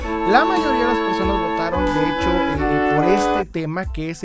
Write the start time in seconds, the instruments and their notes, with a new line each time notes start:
0.00 bassoon A3, clarinet E4, oboe C#5, flute A5
1.69 bassoon B3, clarinet D4, oboe B4, flute G#5
2.14 bassoon C#4, clarinet E4
2.54 bassoon D4, clarinet F#4, oboe A4, flute F#5
3.00 clarinet G#4, oboe B4